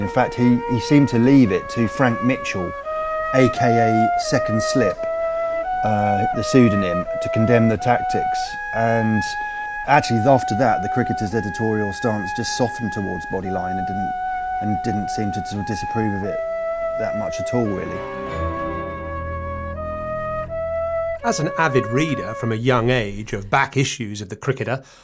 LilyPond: \new Staff \with { instrumentName = "flute" } { \time 4/4 \tempo 4 = 85 ais'2 cis''2 | dis''4 f''4 dis''4 e''4 | fis''4 dis''4 e''4 fis''4 | gis''2 fis''2 |
gis''2. fis''4~ | fis''2 gis''4 e''4~ | e''4 cis''2. | dis''4 e''4 cis''2 | }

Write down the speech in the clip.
In fact, he, he seemed to leave it to Frank Mitchell, aka Second Slip, uh, the pseudonym, to condemn the tactics. And actually, after that, the cricketer's editorial stance just softened towards Bodyline and didn't and didn't seem to sort of disapprove of it that much at all, really. As an avid reader from a young age of back issues of the cricketer,